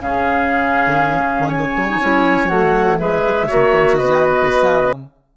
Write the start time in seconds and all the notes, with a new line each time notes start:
0.00 C#3 C#4 G#4 F5
1.48 C#5 G#5
1.87 D#4
1.99 C#4 E4
2.46 A3 F#4 F#5
2.98 G#3 G#4 B4 E5
3.46 A#3 F#4 C#5
3.95 B3 B4 D#5